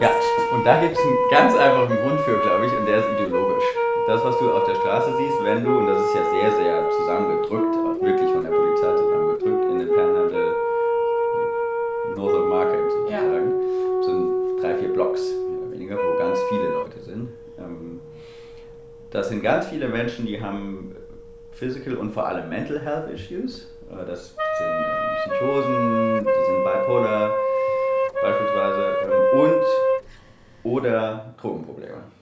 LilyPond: \new Staff \with { instrumentName = "saxophone" } { \time 4/4 \tempo 4 = 64 ais'4 b'4 cis''4. b'8 | ais'2 gis'2 | e'8 fis'8 gis'4 fis'8 gis'8 ais'4~ | ais'4 gis'4 fis'2~ |
fis'4 b'4 ais'2~ | ais'1~ | ais'2 dis''4 cis''4 | c''2 cis''4 c''4 | }